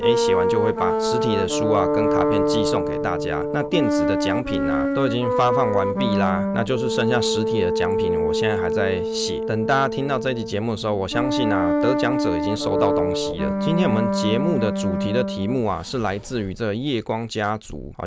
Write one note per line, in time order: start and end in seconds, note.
0.00 0.74 A#3
0.75 1.47 A3
1.47 3.69 D3
3.70 4.43 D4
4.43 5.17 C#4
5.19 5.93 B3
5.93 6.67 G3
6.67 11.10 A3
11.10 12.58 D4
12.58 13.32 D3
13.37 15.59 G3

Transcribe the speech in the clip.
诶，写完就会把实体的书啊。跟卡片寄送给大家，那电子的奖品啊都已经发放完毕啦，那就是剩下实体的奖品，我现在还在写。等大家听到这期节目的时候，我相信啊，得奖者已经收到东西了。今天我们节目的主题的题目啊，是来自于这夜光家族啊。